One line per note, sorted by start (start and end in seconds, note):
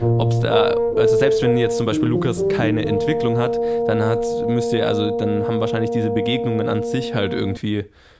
0.00 0.47 A#2
0.50 0.94 A#3
0.94 1.41 A3
1.41 1.88 A#3
1.88 2.12 D#3
2.12 2.36 F3
2.37 2.59 G3
2.59 2.82 D#3
2.83 7.56 A#3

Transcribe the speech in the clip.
ob es da, also selbst wenn jetzt zum Beispiel Lukas keine Entwicklung hat, dann hat, müsste, also dann haben wahrscheinlich diese Begegnungen an sich halt irgendwie